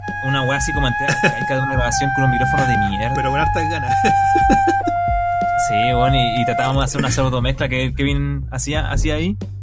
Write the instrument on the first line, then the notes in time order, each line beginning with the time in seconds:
flute
0.00 G#5
1.92 G5
2.89 G#5
3.86 G5
4.82 F5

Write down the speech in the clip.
una weá así como entera arcaica de una grabación con un micrófono de mierda. Pero con hartas ganas. Sí, weón, y, y tratábamos de hacer una pseudo mezcla que Kevin hacía, hacía ahí.